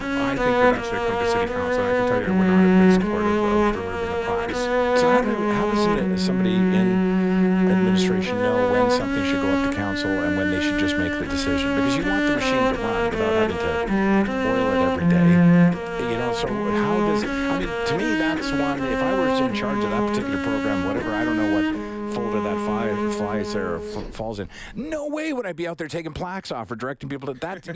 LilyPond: \new Staff \with { instrumentName = "cello" } { \time 4/4 \tempo 4 = 80 cis'8 b8 ais4 b4 fis4 | gis4 ais4 b4 gis4 | fis2. b4 | cis'4 d'2 cis'4 |
d'8 c'8 ais8 a8 ais8 g8 c'4 | f4 ais4 gis4 cis'8 ais8 | dis'8 cis'8 c'4 gis4 cis'4 | dis'4 gis2. | }